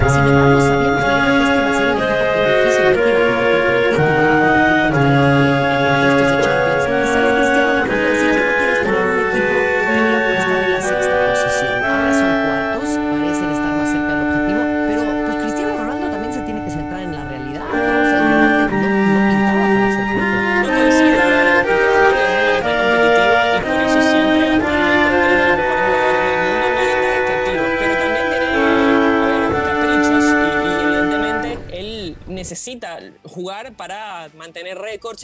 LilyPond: <<
  \new Staff \with { instrumentName = "clarinet" } { \time 4/4 \tempo 4 = 61 f''2 dis''4 cis''4 | fis''4 f''2 fis''4 | gis''4 a''2 g''4~ | g''4 fis''2.~ |
fis''2 g''4 ais''4~ | ais''4 a''4 g''4 f''4 | g''4 a''2. | g''2 fis''2 | }
  \new Staff \with { instrumentName = "clarinet" } { \time 4/4 gis'4 cis''4 c''4 ais'4~ | ais'8 dis''8 cis''2. | b'4 a'8 b'8 cis''4 d''4 | e''4 d''2.~ |
d''1~ | d''4 c''4 ais'8 c''8 d''4 | dis''4 d''8 c''8 b'2~ | b'4 a'2. | }
  \new Staff \with { instrumentName = "cello" } { \time 4/4 cis'4 gis'4. fis'8 f'4 | dis'4 gis'2 cis'4 | dis'8 f'8 fis'2. | a'1~ |
a'2 d'4 g'4~ | g'8 f'8 dis'8 f'8 g'8 gis'8 ais'4 | dis'4 f'4 fis'2 | e'2 d'2 | }
  \new Staff \with { instrumentName = "double bass" } { \time 4/4 cis4 cis'4 gis4 ais4 | dis4 cis4 cis'8 b8 ais4 | gis4 fis8 gis8 a8 fis8 b4 | cis'4 d'2.~ |
d'2 ais8 a8 g4~ | g4 c'8 d'8 dis'4 ais4 | c'4 d'4 dis'2 | e'4 cis'4 d'2 | }
>>